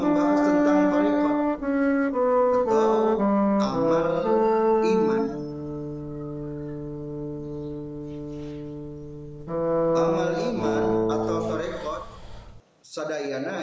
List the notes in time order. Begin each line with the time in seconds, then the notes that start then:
0.00 D4
1.60 C#4
2.11 B3
2.65 A3
3.16 G3
3.70 E3
4.22 A3
5.26 D3
9.46 E3
10.55 A2